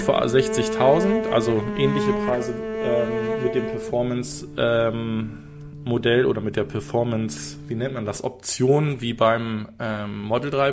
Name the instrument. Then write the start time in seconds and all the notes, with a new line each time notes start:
cello
0.00 A3
1.55 G#3
2.34 A3
3.89 D3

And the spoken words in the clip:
vor 60.000, also ähnliche Preise ähm, mit dem Performance ähm, Modell oder mit der Performance, wie nennt man das, Option wie beim ähm, Model 3